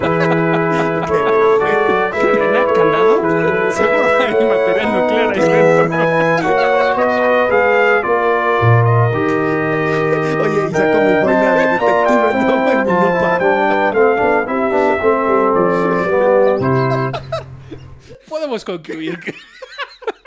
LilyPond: <<
  \new Staff \with { instrumentName = "trumpet" } { \time 4/4 \tempo 4 = 112 b'2 cis''4 d''4 | e''8 d''8 cis''4 b'4 e''4 | fis''2 e''4 gis''4 | fis''4 dis''4 f''4 d''4~ |
d''8 dis''2.~ dis''8 | g''4 a''4 ais''8 g''4. | a''4 g''4 f''4 e''4~ | e''4 d''2 c''4 | }
  \new Staff \with { instrumentName = "horn" } { \time 4/4 gis'2 a'2 | b'4. a'8 gis'8 a'8 b'4 | cis''4 b'8 a'8 gis'4 b'4 | cis''4 b'2 ais'4~ |
ais'1 | dis''2 d''4 c''4~ | c''4. b'8 a'4 g'4 | a'2 g'2 | }
  \new Staff \with { instrumentName = "trombone" } { \time 4/4 e'2. fis'4 | e'1~ | e'4 dis'4 b4 e'4 | fis'2 gis'4 f'4~ |
f'4 g'2. | ais'4 c''4 f'4 e'4 | f'8 e'8 d'4 c'8 d'8 e'8 d'8 | c'2 b4 e'4 | }
  \new Staff \with { instrumentName = "tuba" } { \time 4/4 e2 a4 gis8 fis8 | gis4 a4 e8 fis8 gis4 | a4 b4 e2 | ais4 b4 gis4 ais4 |
ais,4 dis2. | dis'8 d'8 c'4 ais4 c'4 | f4 g4 a8 b8 c'8 b8 | a8 g8 f4 g4 c4 | }
>>